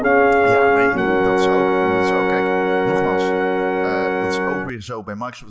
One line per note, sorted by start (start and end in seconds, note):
0.00 0.93 C#4
0.00 4.70 C#4
0.00 0.94 G#4
0.00 0.96 F5
0.93 4.68 F#3
0.93 4.70 A#4
0.93 4.70 F#5